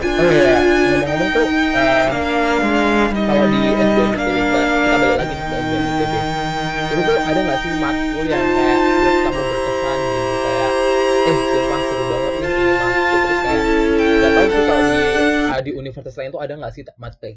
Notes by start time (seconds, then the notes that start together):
0.00 D4 F4 A#4 G#5
1.03 D#4 G5
2.10 A#3 D4 F5
2.61 G#3
3.10 G3 D#4 D#5
4.15 A#3 D4 F5
5.18 D#3 D#4 G5
7.25 D#4
8.29 F4 C5 A5
9.32 E4 G4 A#5
12.42 F4 A5
13.45 C#4 E4 A4
13.97 G5
14.49 D4 F#5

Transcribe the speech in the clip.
Oh ya, ngomong-ngomong tuh eh kalau di SBM ITB kita, balik lagi nih ke SBM Mhm. ITB. Itu tuh ada nggak sih matkul yang kayak buat kamu berkesan gitu kayak eh sumpah seru banget nih ini matkul terus kayak nggak tahu sih kalau di ah, di universitas lain tuh ada nggak sih matkul kayak